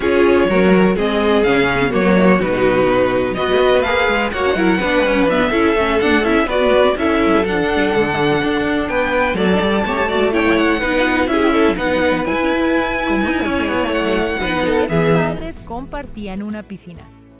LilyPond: <<
  \new Staff \with { instrumentName = "violin" } { \time 4/4 \tempo 4 = 125 cis''2 dis''4 f''4 | cis''4 b'2 dis''4 | f''4 fis''2 e''4~ | e''8 fis''8 e''8 d''4 e''4 fis''8~ |
fis''2~ fis''8 g''4 a''8~ | a''4. g''8 fis''4. e''8~ | e''8 fis''4 gis''2~ gis''8~ | gis''4 fis''2 e''4 | }
  \new Staff \with { instrumentName = "violin" } { \time 4/4 gis'4 ais'4 gis'2 | fis'2. b'4~ | b'4 cis''8 ais'8 b'4. a'8~ | a'4. b'4 a'4.~ |
a'2~ a'8 b'4 d''8~ | d''8 cis''8 d''8 cis''4 b'4 gis'8 | a'8 b'2.~ b'8 | cis''2 b'8 a'8 gis'4 | }
  \new Staff \with { instrumentName = "viola" } { \time 4/4 f'4 fis'4 c'4 cis'4 | ais4 dis'2 fis'4 | gis'4 fis'8 e'8 d'8 cis'8 b8 e'8 | cis'8 d'8 e'8 fis'4 e'4 d'8~ |
d'2.~ d'8 a'8~ | a'8 g'8 fis'8 e'4 dis'4 e'8~ | e'8 dis'4 e'2~ e'8~ | e'2 dis'4 b4 | }
  \new Staff \with { instrumentName = "cello" } { \time 4/4 cis'4 fis4 gis4 cis4 | fis4 b,2 b4 | ais8 gis8 ais8 fis8 b8 cis'8 d'8 cis'8 | a8 d'8 cis'8 b4 cis'4 d'8~ |
d'8 d4 d'4 b4 fis8 | g8 a2 b4 cis'8~ | cis'8 b4 e'2 dis'8 | cis'8 b8 a4 b4 e4 | }
>>